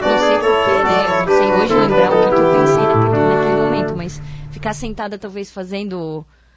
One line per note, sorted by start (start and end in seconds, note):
0.00 0.42 B3
0.00 0.43 D4
0.00 0.21 F#4
0.00 0.41 D5
0.21 0.42 G#4
0.41 0.62 A3
0.41 0.83 E4
0.41 1.25 A4
0.41 0.82 C#5
0.65 0.86 G3
0.83 1.26 F#3
0.83 1.03 F#4
0.83 1.05 D5
1.05 1.26 E4
1.05 1.26 C#5
1.26 1.47 G3
1.26 1.68 D4
1.26 1.47 G4
1.26 1.68 B4
1.47 1.69 F#3
1.47 1.68 F#4
1.68 1.86 D3
1.68 1.89 C4
1.68 1.90 E4
1.68 1.88 A4
1.86 2.07 G3
1.86 2.73 B3
1.86 2.11 D4
1.86 2.09 B4
2.09 2.32 F#3
2.09 2.31 D#4
2.09 2.29 A4
2.29 2.50 E3
2.29 3.11 E4
2.29 3.13 G4
2.50 2.71 D3
2.73 2.93 C#3
2.73 3.98 A3
2.93 3.12 A2
3.11 3.96 D3
3.11 3.95 D4
3.11 3.96 F#4